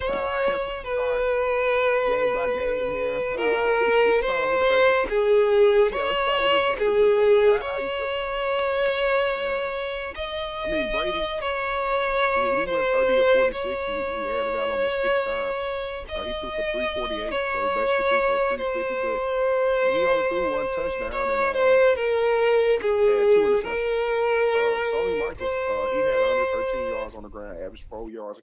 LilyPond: \new Staff \with { instrumentName = "violin" } { \time 4/4 \tempo 4 = 71 cis''4 b'2. | ais'4 c''4 gis'4 cis''4 | gis'4 cis''2. | dis''4. cis''4. c''4 |
cis''2. dis''4~ | dis''8 cis''4. c''2~ | c''4 cis''8 c''8 ais'4 gis'4 | ais'2 c''2 | }